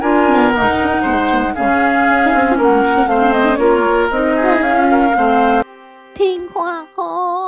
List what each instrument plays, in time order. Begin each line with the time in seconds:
0.00 bassoon D4, clarinet F4, oboe A#4, flute G#5
0.55 bassoon D#4, clarinet D#4, flute F#5
1.01 bassoon G#3, oboe C5
1.54 bassoon C#3, clarinet C#4, oboe G#4, flute F5
2.08 bassoon C#4
2.34 bassoon C4
2.57 bassoon A#3, oboe A#4, flute F#5
3.05 bassoon A3, clarinet C4, oboe C5, flute F5
3.32 flute D#5
3.55 bassoon A#3, clarinet F4, oboe A#4, flute C#5
4.10 bassoon C4, clarinet D#4, flute D#5
4.35 oboe G#4
4.59 bassoon C#4, clarinet C#4, flute F5
4.91 oboe A#4
5.13 bassoon A3, clarinet C4, oboe C5